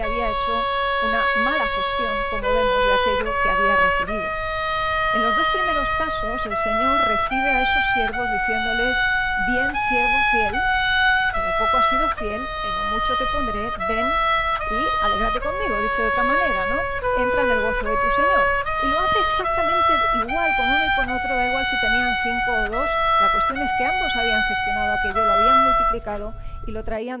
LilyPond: \new Staff \with { instrumentName = "oboe" } { \time 4/4 \tempo 4 = 74 cis''2. b'4 | cis''4 dis''2. | e''4 g''4 fis''2 | gis''4 fis''4 e''4 dis''4~ |
dis''4 e''4 dis''4 cis''4~ | cis''4 b'4 cis''4 dis''4 | e''4 g''4 fis''2 | e''4 fis''2 e''4 | }